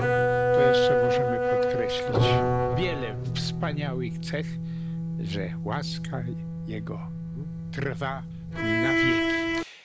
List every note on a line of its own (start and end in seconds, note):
0.00 2.14 B3
2.17 3.22 B2
3.22 8.56 E3
8.56 9.63 E4